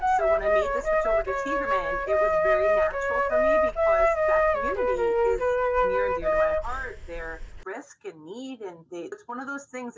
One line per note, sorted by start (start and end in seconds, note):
0.00 0.19 F#5
0.19 0.40 E5
0.41 0.62 D#5
0.62 0.83 C#5
0.83 1.02 D#5
1.02 1.23 E5
1.26 2.07 C#5
2.07 2.89 D#5
2.92 3.29 C#5
3.29 3.70 D#5
3.75 4.15 E5
4.15 4.54 D#5
4.54 4.75 C#5
4.75 4.96 B4
4.97 5.38 A#4
5.38 6.21 B4
6.22 6.63 D#5